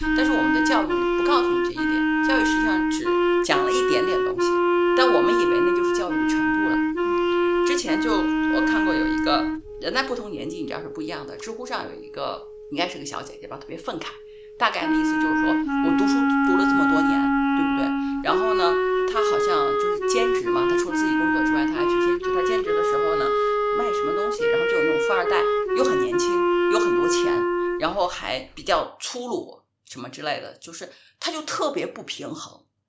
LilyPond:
\new Staff \with { instrumentName = "clarinet" } { \time 4/4 \tempo 4 = 69 dis'4 f'4 dis'4. f'8 | fis'4 f'2 dis'4 | f'4 dis'2 gis'4~ | gis'1~ |
gis'4 dis'4 cis'2~ | cis'4 fis'4 gis'4 fis'8 f'8 | dis'4 f'8 fis'8 gis'2 | ais'4 gis'8 fis'8 f'2 | }